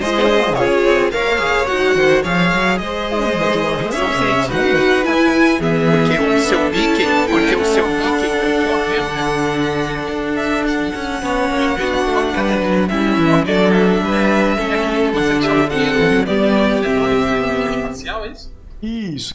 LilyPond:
<<
  \new Staff \with { instrumentName = "violin" } { \time 4/4 \tempo 4 = 107 dis''4 cis''4 f''4 fis''4 | f''4 dis''2 e''4 | fis''4 gis''4 e''2 | a''4 g''8 fis''2~ fis''8~ |
fis''2~ fis''8 e''8 fis''4~ | fis''2. e''4 | d''8 e''2~ e''8 fis''8 e''8 | fis''4 d''4 e''2 | }
  \new Staff \with { instrumentName = "violin" } { \time 4/4 c''4 gis'4 cis''4. c''8 | cis''4 c''2 cis''4 | b'2 gis'4 a'4~ | a'1~ |
a'1 | cis''4 fis'4 b'4 e'4 | a'4 b'4 a'4. g'8 | a'4 g'2. | }
  \new Staff \with { instrumentName = "viola" } { \time 4/4 gis'4 f'4 ais'8 gis'8 fis'4 | gis'1 | fis'4 e'4 b4 cis'8 d'8 | e'8 d'8 e'8 cis'8 d'2~ |
d'1 | cis'4 d'2 cis'4 | d'2 cis'4 d'4 | c'4 b4 c'4 b4 | }
  \new Staff \with { instrumentName = "cello" } { \time 4/4 gis4 cis'8 c'8 ais4 dis'8 dis8 | f8 fis8 gis2 cis'4 | dis'4 e'4 e4 a8 b8 | cis'8 b8 cis'8 a8 d'2 |
d2 d'4. cis'8 | b8 ais8 b8 a8 g8 fis8 g8 e8 | fis4 g4 a4 d4~ | d8 e16 fis16 g4 c2 | }
>>